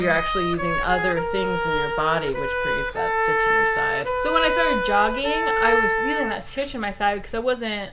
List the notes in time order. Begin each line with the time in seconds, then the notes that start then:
0.00 D#5
0.57 C#5
0.87 G#4
1.15 A#4
2.33 B4
2.94 A4
4.05 B4
5.23 A4